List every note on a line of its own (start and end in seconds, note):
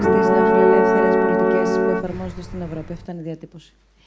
0.00 2.06 F#3
0.00 2.03 A3
0.00 2.06 C#4
0.00 2.06 F#4